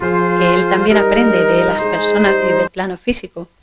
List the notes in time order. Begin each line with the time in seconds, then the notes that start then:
0.00 F3 F4 G#4 C5
0.88 G3 D#4 A#4
1.78 G#3 G#4 C5
2.23 G3 C5